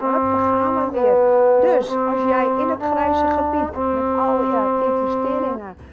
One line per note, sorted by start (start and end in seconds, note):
0.00 0.92 C4
0.92 1.86 B3
1.86 2.79 C4
2.79 3.72 D4
3.74 5.58 C4